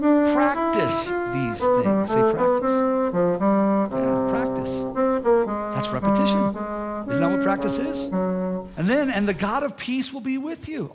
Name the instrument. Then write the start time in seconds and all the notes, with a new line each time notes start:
bassoon
0.00 D4
0.53 E4
1.05 F4
1.59 B3
1.83 G3
2.07 A3
2.36 B3
2.60 C4
3.12 F3
3.39 G3
3.89 C3
4.94 C4
5.24 A#3
5.45 G#3
6.01 G3
6.53 G#3
7.05 C#4
7.56 C#3
8.11 F#3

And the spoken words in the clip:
practice these things. Say, practice. Yeah, practice. That's repetition. Isn't that what practice is? And then, and the God of peace will be with you.